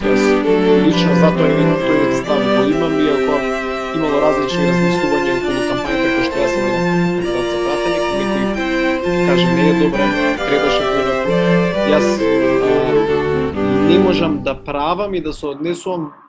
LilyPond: <<
  \new Staff \with { instrumentName = "violin" } { \time 4/4 \tempo 4 = 133 g'4 a'4 b'4 c''4~ | c''4 d''4 e''2~ | e''2 a''2~ | a''16 ais''8 a''16 g''4 a''2 |
ais''2. g''4 | a''2 g''4 f''4 | e''4 d''2 c''4 | a'2 g'2 | }
  \new Staff \with { instrumentName = "violin" } { \time 4/4 d'2. c'8 d'8 | e'4 g'2.~ | g'4 c''2. | d''4 c''2. |
d''2. c''4~ | c''2 b'8 c''8 d''4~ | d''8 c''4. b'4 a'8 g'8~ | g'8 fis'16 e'16 fis'4 d'2 | }
  \new Staff \with { instrumentName = "viola" } { \time 4/4 b4 a4 g2~ | g4 b4 c'2~ | c'4 g'4 f'2~ | f'4 e'4 f'2~ |
f'2. e'4 | f'4 e'4 d'4 g'4~ | g'4 a'4 g'8 f'8 e'4 | d'8 a8 d'8 c'8 b2 | }
  \new Staff \with { instrumentName = "cello" } { \time 4/4 g4 fis4 f4 e4 | c4 g4 c'2~ | c'2 f4 f'4 | d'4 c'8 ais8 a8 g8 f4 |
ais2 g4 c'4 | f2 g8 a8 b4 | c'4 f4 g4 c4 | d4 d,4 g,2 | }
>>